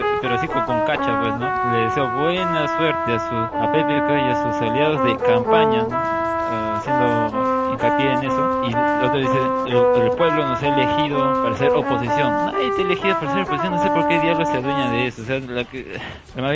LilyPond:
\new Staff \with { instrumentName = "trombone" } { \time 4/4 \tempo 4 = 127 gis'8 fis'8 e'8 dis'8 cis'4 fis'4~ | fis'4 e'2~ e'8 d'8~ | d'2~ d'8 c'8 b8 a8~ | a8 e'2 d'4 c'8~ |
c'8 d'4 c'4 d'4 c'8~ | c'8 b4 e'4 d'4 c'8~ | c'8 b8 cis'8 d'4 g'4 e'8 | cis'8 fis'16 e'16 d'2 cis'4 | }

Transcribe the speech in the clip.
pero así con, con cacha, pues, ¿no? Le deseo buena suerte a, su, a PPK y a sus aliados de campaña, ¿no? Eh, haciendo hincapié en eso. Y el otro dice: el, el pueblo nos ha elegido para ser oposición. Nadie te ha elegido para ser oposición, no sé por qué diablos se adueña de eso. O sea, la que,